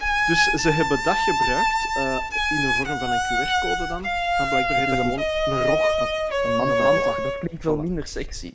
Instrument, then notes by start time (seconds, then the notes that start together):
violin
0.00 G#5
0.57 A5
2.31 G#5
2.84 F#5
4.04 F5
5.17 D#5
6.30 C#5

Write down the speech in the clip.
Dus ze hebben dat gebruikt eh, in een vorm van een QR-code dan. Ah, blijkbaar heet Het dat gewoon een rog. Oh, Een manta, Een manta. Dat klinkt wel Voilà. minder sexy.